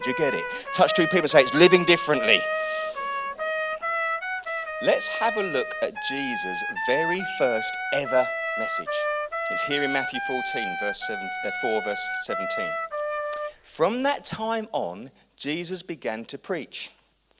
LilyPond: \new Staff \with { instrumentName = "trumpet" } { \time 4/4 \tempo 4 = 142 b'4. cis''8 dis''4 cis''4~ | cis''4 dis''2 cis''4 | dis''4 e''4 fis''8 e''8 dis''4~ | dis''2 gis''2 |
a''4 fis''2 e''4~ | e''4 d''4 e''4 fis''4 | g''2 fis''2~ | fis''4 e''4. d''4. | }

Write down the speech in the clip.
Do you get it? Touch two people and say it's living differently. Let's have a look at Jesus' very first ever message. It's here in Matthew 14, verse 7, uh, 4, verse 17. From that time on, Jesus began to preach.